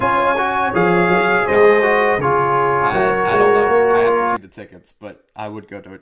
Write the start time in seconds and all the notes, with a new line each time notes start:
0.00 C#4 F4 C#5 G#5
0.37 F#4
0.74 F3 G#4 F5
1.07 F#3
1.46 G#3 C5 D#5
1.82 F#4
2.18 C#3 F4 G#4 C#5
2.92 F#3 F#4 A#4
3.31 G#3
3.67 A#3
4.03 F4